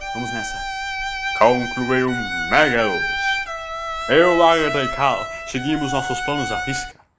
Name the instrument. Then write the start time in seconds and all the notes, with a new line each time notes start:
violin
0.00 G5
2.08 F#5
2.78 G5
3.45 E5
5.54 F#5